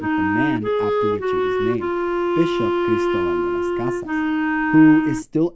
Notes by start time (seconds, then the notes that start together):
0.00 D#4
0.61 G#4
1.18 F#4
1.78 F4
4.04 D#4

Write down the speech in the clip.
with the man after which it was named, Bishop Cristobal de las Casas, who is still